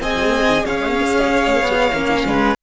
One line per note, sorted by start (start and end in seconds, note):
0.00 0.64 C4
0.00 1.93 G#4
0.00 0.64 D#5
0.00 0.65 G#5
0.64 1.61 C#4
0.64 2.24 C#5
0.64 2.55 F5
1.61 1.91 B3
1.91 2.23 A#3
1.91 2.55 C#4
2.26 2.55 G#3
2.26 2.55 B4